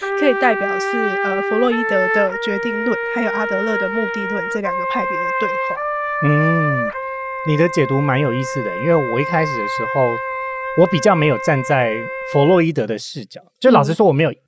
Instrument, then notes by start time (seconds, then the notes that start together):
trumpet
0.01 G4
1.70 A4
2.30 A#4
4.64 C5
5.76 D5
6.93 C5